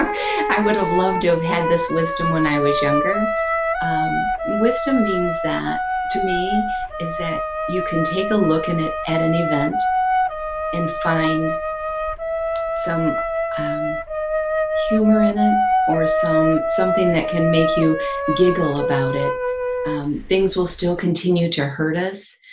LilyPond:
\new Staff \with { instrumentName = "flute" } { \time 4/4 \tempo 4 = 96 gis'4 a'4 b'4 cis''4 | d''4 e''4 fis''4 e''4~ | e''4 fis''2 dis''4~ | dis''2~ dis''8 e''4 fis''8~ |
fis''8 dis''2. e''8~ | e''2~ e''8 dis''4. | e''8 fis''4 dis''4 e''4 dis''8~ | dis''8 cis''4. b'2 | }